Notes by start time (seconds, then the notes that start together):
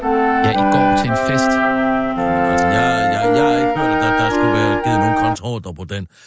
0.00 A3 C4 A4 F#5
0.51 G3 D4 B4 G5
1.04 C4 G4 E5
1.60 C3
2.15 F3 A4 F5
3.20 A#3 D4 A#4
3.74 D#4 G5
4.27 D4 F4 G#5
4.81 D#4 G5